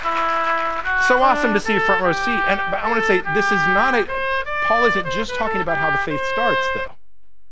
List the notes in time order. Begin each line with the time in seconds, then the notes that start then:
0.03 E4
0.83 F#4
1.20 D4
1.64 A4
2.03 G4
2.82 A4
3.24 G4
4.08 C5
4.45 D5
5.04 C5
5.28 B4
5.44 A4
5.67 G4
6.09 C5